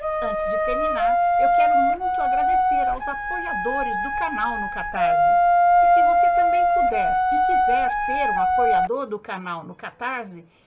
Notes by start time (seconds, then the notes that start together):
0.00 D#5
0.97 F5
1.97 F#5
2.99 G#5
4.95 F5
6.90 F#5
7.88 G#5
8.37 F#5